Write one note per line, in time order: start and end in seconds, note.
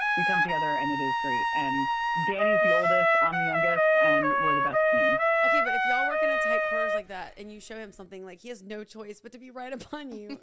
0.00 0.47 G#5
0.48 2.35 A#5
2.37 2.82 D#5
2.82 3.29 E5
3.32 3.53 F#5
3.53 3.76 E5
3.76 4.22 D#5
4.22 4.69 C#5
4.72 5.18 D#5
5.18 5.65 E5
5.65 6.10 F#5
6.10 7.04 D#5